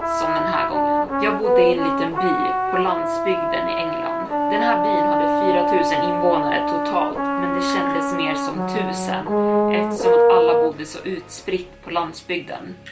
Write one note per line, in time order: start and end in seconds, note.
0.00 0.71 E4
0.71 1.07 D4
1.07 1.41 C#4
1.41 1.75 B3
1.75 2.11 C#4
2.15 2.86 F#4
2.86 4.29 E4
4.29 7.14 D4
7.16 8.54 C#4
8.54 9.25 F#3
9.28 9.99 G#3
10.01 10.72 A#3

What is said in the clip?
som den här gången. Jag bodde i en liten by på landsbygden i England. Den här byn hade 4000 invånare totalt, men det kändes mer som 1000 eftersom att alla bodde så utspritt på landsbygden.